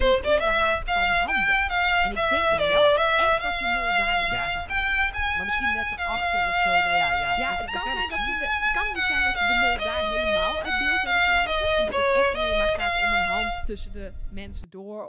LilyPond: \new Staff \with { instrumentName = "violin" } { \time 4/4 \tempo 4 = 141 c''8 d''8 e''4 f''4 g''4 | f''4 e''4 d''4 e''4 | f''2. g''4 | gis''2 f''2~ |
f''2 ais''4 gis''4~ | gis''4 fis''4 f''4 dis''4~ | dis''4 fis''4 f''4 dis''4 | cis''4 dis''4 f''2 | }